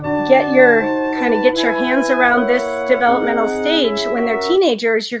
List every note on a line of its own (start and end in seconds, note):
0.00 0.77 D4
0.00 1.54 F#4
0.00 0.76 D5
0.00 1.55 A5
0.77 1.52 D#4
0.77 1.15 C5
1.15 2.29 B4
1.52 2.28 E4
1.52 3.06 E4
1.52 2.31 G#5
2.30 3.06 A#3
2.30 3.04 C#5
2.30 3.82 F#5
3.04 3.83 C4
3.04 3.81 D#4
3.04 4.18 G#4
3.81 4.58 C#4
3.81 4.16 E4
3.81 4.58 E5
4.16 4.54 F#4
4.16 4.57 A#4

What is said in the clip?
get your kind of get your hands around this developmental stage when they're teenagers, you're